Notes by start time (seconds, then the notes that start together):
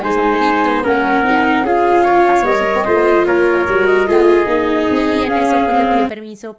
0.00 G#3 D#4 C5 G#5
0.83 A#3 C#4 A#4 F#5
1.22 C4 D#4
1.62 C#4 F4 G#4 F5
2.03 C#5
2.43 G3 A#4 D#5
2.85 A3 F4 C5
3.25 A#3 A#4 C#5
3.68 G3 F#4
3.85 D#5
4.06 A3 F4 G#4
4.45 A#3 D#4
4.90 C4
5.28 C#4 F5
5.69 C4